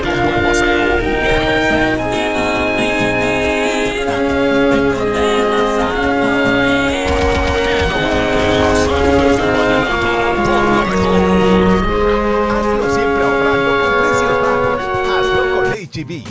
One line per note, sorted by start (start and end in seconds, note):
0.00 0.98 D4
0.00 1.00 F4
0.00 2.01 A#4
0.00 1.02 F5
1.00 1.98 D#4
1.00 3.97 D#4
1.00 1.97 G5
1.97 3.94 C4
1.97 6.91 G#4
1.97 3.94 G#5
3.96 4.94 C#4
3.96 4.94 F5
4.94 5.93 G#3
4.94 5.92 C4
4.94 5.94 D#5
5.93 7.90 C#4
5.93 6.93 C#4
5.93 6.91 F5
6.91 7.91 A#3
6.91 7.90 A#4
6.91 8.88 F#5
7.90 8.90 C4
7.90 8.88 D#4
7.90 9.87 G#4
8.88 9.35 C#4
8.88 9.39 C#4
8.88 10.85 F5
9.35 9.86 C4
9.35 9.84 D#4
9.86 10.35 A#3
9.86 10.86 F4
9.86 11.85 C#5
10.36 10.85 G#3
10.85 11.83 F#3
10.85 11.82 A#4
10.85 12.81 D#5
11.82 12.80 G#3
11.82 14.77 G#4
11.82 12.85 C5
12.80 13.78 C#4
12.80 15.74 C#5
12.80 14.77 F5
13.81 14.80 B3
14.77 15.74 A#3
14.77 15.74 F#4
14.77 15.74 F#5